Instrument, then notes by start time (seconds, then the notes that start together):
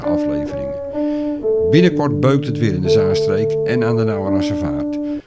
tuba
0.02 D4
0.48 C#4
0.93 D4
1.42 A3
1.88 D3
2.83 A3
4.24 D4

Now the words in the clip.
afleveringen. Binnenkort beukt het weer in de Zaanstreek en aan de Nauwenarse Vaart.